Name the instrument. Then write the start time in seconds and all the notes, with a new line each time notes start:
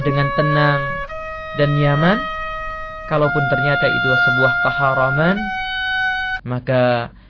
oboe
0.00 C#5
1.08 D#5
3.22 F5
5.35 F#5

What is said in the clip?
dengan tenang dan nyaman. Kalaupun ternyata itu sebuah keharaman, maka